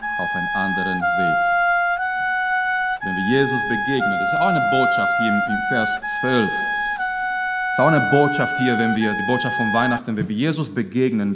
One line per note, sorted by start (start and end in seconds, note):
0.00 1.00 G#5
1.00 1.98 F5
1.98 2.98 F#5
3.00 3.99 G#5
3.99 5.48 F5
5.48 5.98 F#5
6.01 6.97 G#5
6.97 8.97 F#5
8.99 9.99 G#5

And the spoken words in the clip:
auf einen anderen Weg. Wenn wir Jesus begegnen, das ist ja auch eine Botschaft hier im, Vers 12. Das ist auch eine Botschaft hier, wenn wir, die Botschaft von Weihnachten, wenn wir Jesus begegnen,